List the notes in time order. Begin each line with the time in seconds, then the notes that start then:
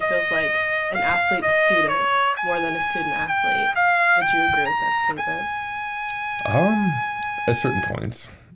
0.00 D#5
0.94 F5
1.41 D#5
1.88 C#5
2.36 G#5
3.27 G5
3.75 F5
4.21 G5
4.65 A#5
5.16 G#5